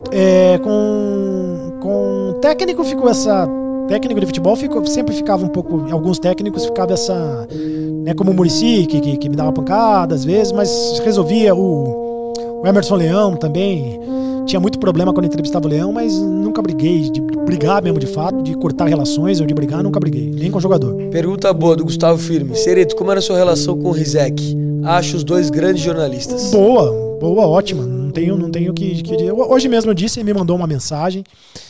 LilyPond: \new Staff \with { instrumentName = "tuba" } { \time 4/4 \tempo 4 = 64 c'2 b4 c'4~ | c'4 d'4 dis'4 ais4 | dis4 dis'8 d'8 c'4 ais4~ | ais2. c'4 |
d'4 dis'4. d'16 a16 g8 c'8 | d'4 d4 g4 e4 | a4 d2 d'8 cis'8 | b8 a8 gis8 fis8 e4 a4 | }